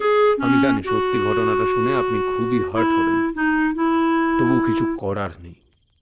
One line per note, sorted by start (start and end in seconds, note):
0.00 0.37 G#4
0.37 0.79 C#4
0.84 2.71 F#4
2.73 3.33 E4
3.33 3.74 D#4
3.74 4.99 E4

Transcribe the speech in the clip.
আমি জানি সত্যি ঘটনাটা শুনে আপনি খুবই হার্ট হবেন। তবু কিছু করার নেই।